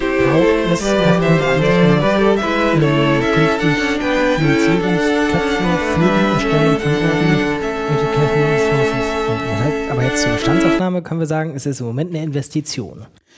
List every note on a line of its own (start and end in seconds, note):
0.00 0.18 C4
0.00 0.79 E4
0.00 0.38 G4
0.00 0.80 C5
0.20 0.40 B3
0.38 0.80 A3
0.38 0.58 A4
0.61 0.81 C5
0.80 0.99 G3
0.80 1.58 G4
0.80 1.20 B4
0.80 1.20 D5
0.99 1.18 F3
1.18 1.38 E3
1.18 1.99 C5
1.18 1.40 E5
1.40 1.61 C3
1.40 1.60 F5
1.58 2.01 F3
1.58 1.98 A4
1.58 2.36 D5
1.99 2.41 G3
1.99 2.41 G4
1.99 2.18 B4
2.18 2.38 A4
2.36 2.79 B4
2.36 2.76 E5
2.43 2.80 G#3
2.43 3.60 E4
2.79 3.20 A3
2.79 3.99 A4
2.79 3.21 C#5
3.21 3.59 C#4
3.21 3.58 E5
3.58 3.78 D4
3.58 4.39 D4
3.58 3.98 F#5
3.78 3.98 C#4
3.99 4.41 B3
3.99 4.41 B4
3.99 4.79 G5
4.39 4.80 C#4
4.39 4.79 E4
4.39 5.62 A4
4.79 6.38 D4
4.79 5.38 D4
4.79 6.00 F#5
5.38 5.58 C#4
5.63 5.79 B3
5.63 6.43 B4
5.79 5.99 A3
6.00 6.40 G3
6.00 6.78 E5
6.38 6.81 A3
6.38 6.78 C#4
6.38 10.79 A4
6.78 7.00 D3
6.78 7.59 D4
6.78 7.58 F#5
7.00 7.20 E3
7.21 7.41 F#3
7.42 7.61 D3
7.59 9.99 A3
7.59 9.99 C#4
7.59 10.00 E5
9.99 10.39 D4
9.99 10.42 D4
9.99 10.40 F#5
10.40 10.79 C#4
10.40 10.79 E4
10.40 10.79 E5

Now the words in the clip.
braucht es auch unserer Ansicht nach ähm, künftig Finanzierungstöpfe für die Erstellung von Open Educational Resources. Das heißt, aber jetzt zur Bestandsaufnahme können wir sagen, es ist im Moment eine Investition.